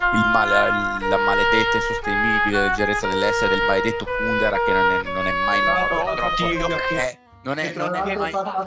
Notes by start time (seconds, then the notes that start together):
0.00 F4
1.01 A#4
2.02 G#4
2.52 F#4
2.77 G#4
3.02 A#4
4.06 B4
4.53 A#4
5.05 C#5
6.05 D#5
6.54 C5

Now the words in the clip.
male, la maledetta insostenibile leggerezza dell'essere del maledetto Kundera che non è, non è mai esatto, morto. Troppo, è, non è, non è mai,